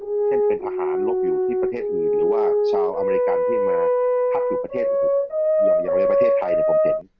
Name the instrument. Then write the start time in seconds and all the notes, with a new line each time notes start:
horn
0.00 G#4
0.59 F#4
1.76 G#4
2.93 B4
4.68 C#5
5.29 D#5
5.84 C#5
6.41 D#5